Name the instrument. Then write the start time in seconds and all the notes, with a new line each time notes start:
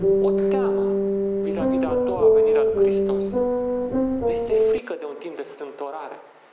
tuba
0.00 G3
1.59 C4
1.88 B3
2.18 A3
2.74 G3
3.32 B3
3.92 C4
4.21 A#3
4.48 A3